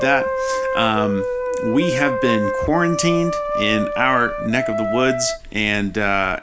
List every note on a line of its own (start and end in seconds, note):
0.00 0.90 C5
0.93 1.79 B4
1.79 2.69 C5
2.71 4.49 D5
4.49 5.38 E5